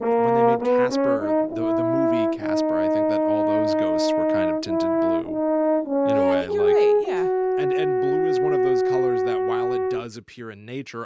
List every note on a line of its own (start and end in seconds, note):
0.00 0.59 A#3
0.59 0.89 B3
0.89 1.19 C#4
1.19 1.49 D#4
1.51 2.39 E4
2.39 4.63 D#4
4.63 5.24 E4
5.25 5.84 D#4
5.84 6.44 C#4
6.47 7.04 G#4
7.04 10.04 F#4